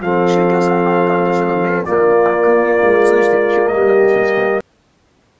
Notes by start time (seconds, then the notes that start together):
0.00 F3 C4 A4 F5
1.84 A#3 F4 D5
2.82 G#3
3.67 G3 G4 D#5